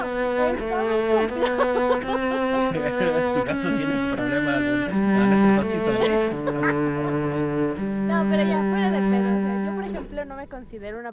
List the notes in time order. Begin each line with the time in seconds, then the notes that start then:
0.00 B3
0.59 A3
1.29 B3
2.03 C4
2.74 B3
3.46 C#4
4.18 D4
4.91 G3
5.61 A3
6.31 D3
7.77 G3